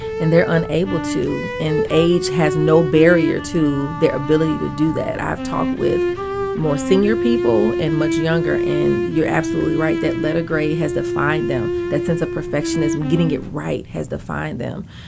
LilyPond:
\new Staff \with { instrumentName = "viola" } { \time 4/4 \tempo 4 = 143 a'2 d'4 b'4 | a'8 g'8 fis'2 e'4 | d'1~ | d'8. c'4 f'4 g'4 c'16~ |
c'8. f'2 e'4 f'16~ | f'4.~ f'16 e'2~ e'16~ | e'4 f'2.~ | f'2 e'4 c'4 | }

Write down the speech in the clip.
And they're unable to. And age has no barrier to their ability to do that. I've talked with more senior people and much younger and you're absolutely right that letter grade has defined them that sense of perfectionism getting it right has defined them